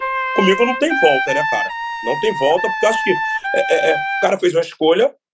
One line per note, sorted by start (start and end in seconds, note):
0.00 0.85 C5
0.89 1.27 G5
1.27 1.69 A5
1.69 2.54 A#5
2.56 3.41 A5
3.43 4.27 G5